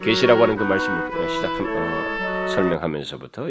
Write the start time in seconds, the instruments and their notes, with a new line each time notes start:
0.00 bassoon F#3, clarinet F#4, oboe A#4, flute C#5
0.54 bassoon B3, clarinet D#4, oboe F#4, flute B4
1.09 bassoon E3, clarinet E4, oboe B4
1.62 bassoon A3, oboe A4, flute C#5
1.94 bassoon G#3
2.18 bassoon F#3, clarinet F#4, flute D#5